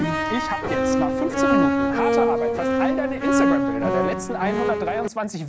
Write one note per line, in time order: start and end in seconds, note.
0.00 0.64 D#4
0.67 1.31 C4
1.32 1.94 C#4
1.94 2.57 A#3
2.57 3.19 C4
3.19 3.82 C#4
3.82 4.45 F#3
4.45 5.08 G#3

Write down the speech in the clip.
Ich habe jetzt nach 15 Minuten harter Arbeit fast all deine Instagram-Bilder der letzten 123